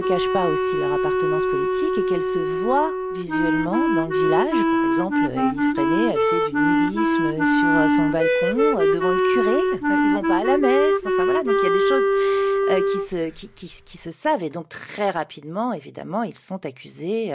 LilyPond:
\new Staff \with { instrumentName = "clarinet" } { \time 4/4 \tempo 4 = 147 fis'1~ | fis'1 | dis'4 e'4 fis'4 e'4~ | e'8 d'8 c'8 d'8 e'4 a'4 |
d'4 e'4 d'2 | b'4 a'8 g'8 fis'2 | d'4 e'8 fis'8 g'4 fis'4 | g'1 | }